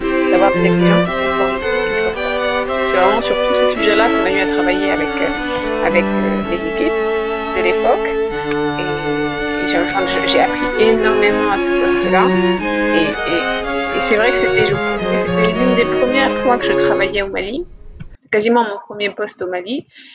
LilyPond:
<<
  \new Staff \with { instrumentName = "violin" } { \time 4/4 \tempo 4 = 112 c''4. d''8 e''4 fis''4 | g''8 fis''8 e''4 d''4 e''4 | fis''2. e''4~ | e''2.~ e''8 fis''8~ |
fis''1~ | fis''8 gis''2 ais''4 gis''8~ | gis''8 fis''4 f''4 fis''4 f''8 | dis''8 cis''8 dis''2 cis''4 | }
  \new Staff \with { instrumentName = "violin" } { \time 4/4 g'4 a'8 b'8 c''2 | d''4 c''4 b'4 a'4~ | a'2 b'2 | a'1~ |
a'2~ a'8 cis''4 b'8 | a'8 gis'4 cis''2 c''8~ | c''16 d''16 dis''4 cis''2~ cis''8 | c''8 cis''4. c''4 gis'4 | }
  \new Staff \with { instrumentName = "viola" } { \time 4/4 e'4 f'4 g'4 a'4 | g'2~ g'8 fis'8 e'4 | d'1 | cis'2.~ cis'8 d'8~ |
d'2~ d'8 cis'4 d'8 | fis'4 dis'8 f'4 fis'8 f'8 dis'8~ | dis'8 gis'2 fis'4 gis'8~ | gis'4 ais'8 fis'8 dis'8 gis'16 fis'16 f'4 | }
  \new Staff \with { instrumentName = "cello" } { \time 4/4 c'4 f4 c'4 b8 a8 | b4 c'4 b4 cis'4 | d'4. cis'8 b8 a8 g4 | a2.~ a8 d8~ |
d4. d'4 ais4 b8~ | b8 c'4 cis'4 fis4 gis8~ | gis8 ais8 c'8 cis'8 c'8 ais4 gis8 | fis8 f8 fis8 dis8 gis4 cis4 | }
>>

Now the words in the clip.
d'avoir des exigences de conformité qui soient fortes. Donc, c'est vraiment sur tous ces sujets-là qu'on a eu à travailler avec, euh, avec euh, mes équipes de l'époque. Et, j'ai appris énormément à ce poste-là. Et, c'est vrai que c'était, oui, l'une des premières fois que je travaillais au Mali. Quasiment mon premier poste au Mali.